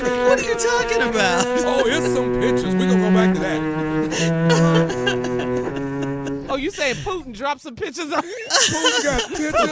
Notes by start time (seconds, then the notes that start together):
0.00 B3
0.41 A#3
1.12 B3
1.89 B2
2.62 F#3
3.35 D#3
4.18 E3
4.89 B2
5.68 C#3